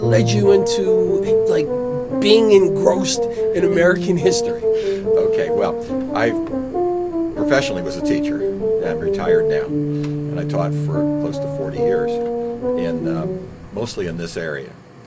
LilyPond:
\new Staff \with { instrumentName = "tuba" } { \time 4/4 \tempo 4 = 143 ais,4 ais4 a8 g8 a4 | b4 c'4 g4 c'8 ais8 | a8 g8 f4 ais4 a8 g8 | a4 ais4 c'8 d'8 e'8 c'8 |
f'4 e'8 d'8 cis'4 d'4 | g8 a8 ais8 g8 a4 d4~ | d2 d'4 cis'4 | ais2 b4 e8 fis8 | }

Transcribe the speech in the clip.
led you into like being engrossed in American history. Okay, well, I professionally was a teacher. I'm retired now, and I taught for close to 40 years, in um, mostly in this area,